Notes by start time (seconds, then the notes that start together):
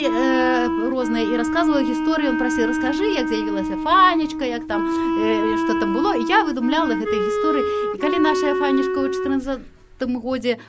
0.00 E4
0.97 D#4
4.69 E4
6.56 D#4
7.02 G#4
7.98 F#4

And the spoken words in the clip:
э, розныя і рассказывала гісторыю он прасіў расскажы як з'явілася фанечка як там э, что там было я выдумляла гэтай гісторыі і калі наша фанечка ў 14 годзе